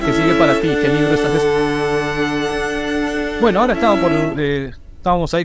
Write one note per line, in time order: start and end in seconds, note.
0.00 0.62 C#4
0.00 0.62 E4
0.00 4.34 A4
0.00 0.62 E5
0.63 1.26 D4
0.63 3.74 D4
0.63 3.73 F#5
1.26 2.49 D3
2.50 3.70 D4
3.70 4.32 C#4
3.70 4.36 E4
3.70 4.36 E5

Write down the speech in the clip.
¿Qué sigue para ti? ¿Qué libro estás escribiendo en este momento? Eh, bueno, ahora estaba por, eh, estábamos ahí